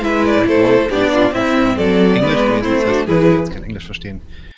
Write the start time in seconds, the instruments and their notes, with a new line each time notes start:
0.00 cello G#3, viola E4, violin B4 E5
0.25 violin D5
0.45 cello A3, violin A4 C5
0.89 cello B3, viola D4, violin G4 D5
1.13 violin F4
1.31 cello C4, viola C4, violin E4 E5
1.76 cello F#3, violin A4 D5
2.19 cello G#3, viola B3, violin B4
2.60 cello A3, viola C4, violin E4 C5
2.86 viola D4, violin F#4
3.06 cello E3, viola E4, violin G#4 B4